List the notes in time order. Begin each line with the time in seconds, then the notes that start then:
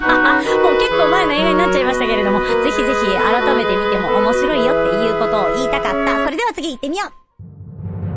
0.00 B2 D#4 F#4 B4
0.22 C#3
0.43 D#3 F#4 B4
0.88 E3 G#4 C#5
1.36 F#3 F#4 A#4
1.80 B2 B4 D#5
2.23 B3
2.47 A#3
2.70 G#3 G#4
3.14 B3 A4
3.38 A3 F#4
3.59 G#3 G#4
4.05 B3 A4
4.30 F#4
4.51 E3 G#4 E5
5.86 C#4 C#5